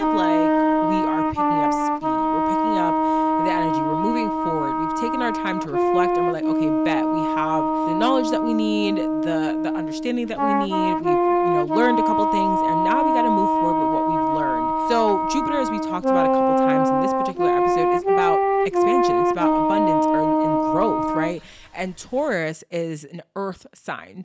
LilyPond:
\new Staff \with { instrumentName = "saxophone" } { \time 4/4 \tempo 4 = 90 dis'2 d'4 dis'4~ | dis'1~ | dis'8 f'4 dis'2~ dis'8~ | dis'2.~ dis'8 cis'8 |
dis'8 f'4 dis'2~ dis'8~ | dis'1 | c'2 f'4 g'4 | f'4 dis'2. | }